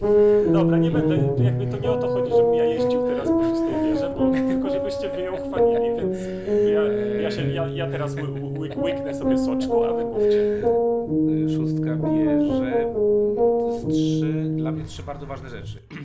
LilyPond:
\new Staff \with { instrumentName = "tuba" } { \time 4/4 \tempo 4 = 130 gis4 e4 dis8 cis8 b,4 | b4 ais4 b4 e'4 | dis'8 cis'8 c'4 cis'2 | ais4 fis4 gis2 |
cis2. cis'4 | c'4 ais4 gis4 ais4 | dis2 dis'8 d'8 c'8 ais8 | gis4 ais4 dis2 | }